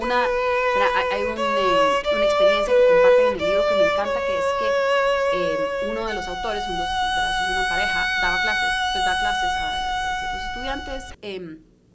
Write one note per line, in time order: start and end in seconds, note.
0.00 1.35 B4
1.36 2.03 C#5
2.03 2.67 D5
2.67 3.34 B4
3.39 4.04 D5
4.04 6.06 C#5
6.06 11.11 F#5